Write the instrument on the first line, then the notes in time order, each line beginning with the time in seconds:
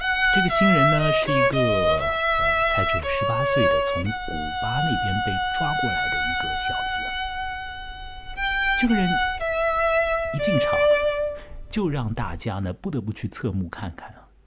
violin
0.00 F#5
0.49 E5
0.98 D#5
1.26 C#5
1.53 D#5
2.00 E5
3.03 C#5
4.05 F#5
8.35 G5
8.89 F#5
9.40 E5
10.38 D5